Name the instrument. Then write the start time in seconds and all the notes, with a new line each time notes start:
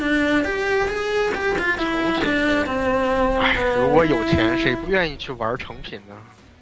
cello
0.00 D4
0.44 G4
0.88 G#4
1.34 G4
1.58 F4
1.78 E4
2.24 D4
2.66 C4
3.54 B3
4.00 E4